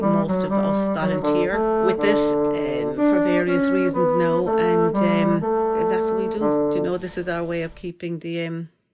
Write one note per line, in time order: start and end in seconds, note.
0.00 0.25 G3
0.27 0.48 F#3
0.48 0.97 G3
1.00 1.21 F#3
1.21 1.46 D3
1.51 1.96 A3
1.96 2.94 D3
2.96 3.45 D4
3.46 3.92 C#4
3.92 4.42 B3
4.45 4.92 A3
4.92 5.40 G3
5.40 6.38 A3
6.39 6.88 D3